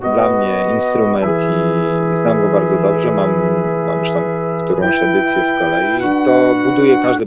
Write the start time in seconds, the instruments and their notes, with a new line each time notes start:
0.00 tuba B3, trombone F#4, horn B4, trumpet D#5
1.20 tuba E3, trombone G#4, trumpet E5
4.81 tuba E4, trombone E4, trumpet G5
5.99 tuba D4, trombone F#4, trumpet F#5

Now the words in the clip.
dla mnie instrument i znam go bardzo dobrze. Mam, mam już tam którąś edycję z kolei, to buduje każde